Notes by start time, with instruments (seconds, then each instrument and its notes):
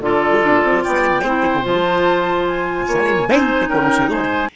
0.00 bassoon D3, clarinet F4, oboe A4, flute D5
0.43 bassoon D4
0.63 bassoon C4
0.83 bassoon B3, oboe D5, flute G5
1.22 bassoon C4, clarinet E4, oboe C5
1.62 bassoon F3, clarinet F4, flute A5
2.47 flute G#5
2.87 bassoon A#3, oboe C#5
3.28 bassoon C4, clarinet D#4, oboe C5
3.67 bassoon C#4, oboe A#4, flute G5
4.11 bassoon G#3, oboe C5, flute G#5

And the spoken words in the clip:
un estudio. Entonces salen 20 economistas y salen 20 conocedores